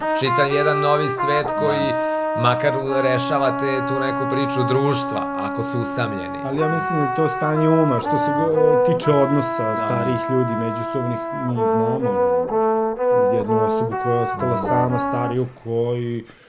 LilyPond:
\new Staff \with { instrumentName = "trombone" } { \time 4/4 \tempo 4 = 125 dis'8 f'8 g'4. f'8 dis'4~ | dis'2 cis'2~ | cis'1~ | cis'4.~ cis'16 fis'2 e'16~ |
e'8. d'4 b4 e'4~ e'16~ | e'1 | a4 b4 a4 b4 | a4 fis'4 e'8 d'8 cis'4 | }